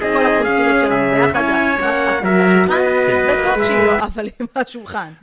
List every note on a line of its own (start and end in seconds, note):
0.00 0.45 C4
0.00 0.46 D#4
0.00 1.33 G#4
0.00 0.44 D#5
0.44 0.89 C#4
0.44 1.34 C#4
0.44 0.88 F5
0.89 1.34 C#3
0.89 1.34 E5
1.33 1.79 C#4
1.33 1.75 E4
1.33 2.21 C#5
1.33 1.78 G#5
1.75 2.22 A#3
1.75 2.19 C#4
1.75 2.24 F#5
2.21 2.66 F#3
2.21 3.52 F#4
2.21 2.67 A#4
2.21 2.68 E5
2.66 3.33 B3
2.66 4.00 B4
2.66 3.58 D#5
3.34 3.54 A#3
3.52 3.99 G#3
3.52 3.97 G#4
3.58 4.00 E5